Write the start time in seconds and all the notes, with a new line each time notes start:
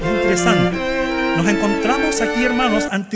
0.00 A3 F4 C5 F5
0.35 F3 D5
0.71 C4 E4 C5 G5
1.08 A#4
1.42 C#4 A4 A5
1.80 G5
2.16 D4 F#5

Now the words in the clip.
es interesante. Nos encontramos aquí, hermanos, ante